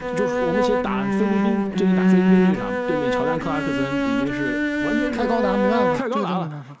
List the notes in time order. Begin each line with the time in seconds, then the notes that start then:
0.00 B3
0.85 G3
1.74 F#3
2.54 B3
3.41 C#4
4.27 D4
5.15 B3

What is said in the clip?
就是我们其实打菲律宾，最近打菲律宾这场，对面乔丹克拉克森已经是完全是开高达，没办法，开高达了了。